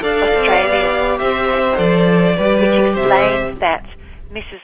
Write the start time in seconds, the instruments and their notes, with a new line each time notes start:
0.00 cello D4, viola A4, violin D5 F5
0.35 cello C4
0.61 cello B3, viola G4
1.18 cello C4, violin C5 E5
1.76 cello F3, viola A4, violin D5
2.36 cello G3, viola G4, violin B4
2.93 cello C3, violin C5 E5